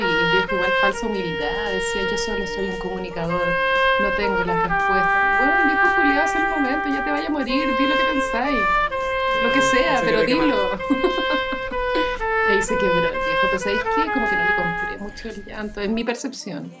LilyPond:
\new Staff \with { instrumentName = "oboe" } { \time 4/4 \tempo 4 = 128 ais'4 c''4 ais'2~ | ais'2. c''4~ | c''4 ais'8 a'8 g'2~ | g'1 |
c''2 d''4 c''4~ | c''2 b'4 c''4~ | c''4 b'4 a'4 b'4 | c''4 b'8 a'8 gis'2 | }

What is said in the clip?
Y el viejo igual falsa humildad, decía yo solo soy un comunicador, no tengo las respuestas. Bueno, viejo culiado es el momento, ya te vaya a morir, di lo que pensáis. Lo que sea, pero dilo. y ahí se quebró el viejo. Pero ¿sabéis qué? Como que no le compré mucho el llanto, es mi percepción.